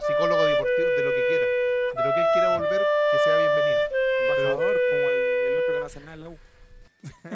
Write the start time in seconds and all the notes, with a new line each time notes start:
0.00 D5
0.62 B4
1.95 E5
2.59 D5
3.90 C5
4.57 B4